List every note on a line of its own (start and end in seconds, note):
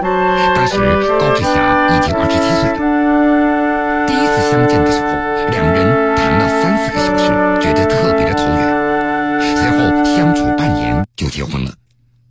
0.00 0.69 F#3
0.00 0.70 F#4
0.00 0.69 C5
0.00 0.71 A5
0.69 1.06 G3
0.69 1.39 G4
0.69 1.04 B4
0.69 1.40 D5
1.06 1.39 A3
1.06 1.40 C5
1.39 2.08 B3
1.39 2.09 D4
1.39 2.09 D5
1.39 2.07 G5
2.07 2.77 C#4
2.07 2.78 E4
2.07 11.04 A4
2.07 2.76 E5
2.77 4.14 D4
2.77 5.54 D4
2.77 5.54 F#5
4.14 5.52 D3
5.54 6.93 A3
5.54 6.92 C#4
5.54 6.92 E5
6.92 7.61 F#3
6.92 7.96 D4
6.92 7.62 D5
7.61 8.29 A3
7.61 8.29 E5
7.97 8.29 C#4
8.29 9.66 D3
8.29 11.04 D4
8.29 11.04 F#5
9.66 11.04 D4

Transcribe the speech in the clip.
当时高志霞已经二十七岁了。第一次相见的时候，两人谈了三四个小时，觉得特别的投缘。随后相处半年就结婚了。